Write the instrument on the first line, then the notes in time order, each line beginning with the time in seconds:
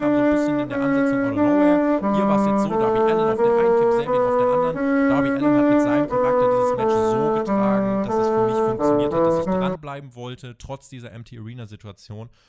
bassoon
0.00 D4
0.69 C#4
1.35 D4
2.01 G3
2.68 A3
3.36 A#3
4.04 B3
4.73 C#4
5.40 D4
6.09 B3
6.77 A3
7.46 G3
8.07 A3
8.78 D3
9.09 E3
9.45 F#3